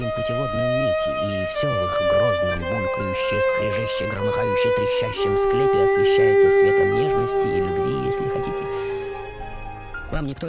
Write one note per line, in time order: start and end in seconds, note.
0.00 1.54 D#5
1.54 2.58 D5
2.61 4.16 C5
4.18 5.14 B4
5.14 9.28 G4